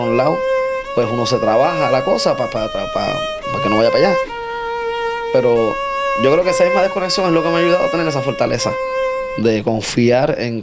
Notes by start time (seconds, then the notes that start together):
0.00 C5
0.84 C#5
2.55 D#5
3.42 C#5
3.83 C5
4.27 A#4
5.55 C#5
6.43 C5
6.83 C#5
8.58 C5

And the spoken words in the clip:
un lado, pues uno se trabaja la cosa para que no vaya para allá. Pero yo creo que esa misma desconexión es lo que me ha ayudado a tener esa fortaleza de confiar en